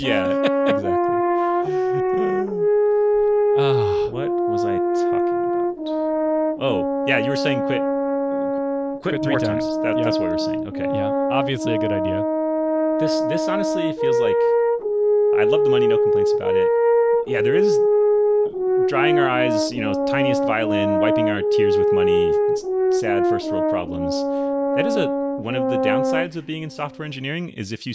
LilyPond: \new Staff \with { instrumentName = "horn" } { \time 4/4 \tempo 4 = 73 cis'4 f'4 fis'4 gis'4~ | gis'4 f'2 dis'4 | cis'2. dis'4~ | dis'4 cis'4 dis'2~ |
dis'4 ais'4 gis'2 | ais'4 gis'4. fis'8 f'8 dis'8 | cis'4 dis'4 gis'4. fis'8 | f'8 dis'8 cis'2 c'4 | }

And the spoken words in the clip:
Yeah, exactly. Ah, What was I talking about? Oh, yeah, you were saying quit quit, Quit three more times. times. That, Yeah. That's what we were saying. Okay. yeah. Obviously a good idea. This this honestly feels like I love the money, no complaints about it. Yeah, there is drying our eyes, you know, tiniest violin, wiping our tears with money, sad first world problems. That is a one of the downsides of being in software engineering is if you